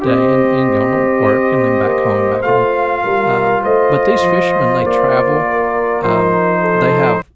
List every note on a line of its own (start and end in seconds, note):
0.00 1.82 C4
0.00 2.40 G4
0.00 3.02 C5
0.00 2.42 D#5
1.82 2.42 A#3
2.42 3.03 A3
2.42 6.04 F4
2.42 3.62 F5
3.02 3.63 G3
3.02 3.62 A#4
3.62 4.20 A3
3.62 5.42 C5
3.62 4.83 D#5
4.20 4.80 F3
4.83 6.02 A#3
4.83 6.03 D5
5.45 6.60 A#4
6.02 7.22 F3
6.02 7.22 D#4
6.02 7.22 C5
6.60 7.20 A4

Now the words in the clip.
day and, and going to work and then back home and back home. Um, but these fishermen, they travel. Um, they have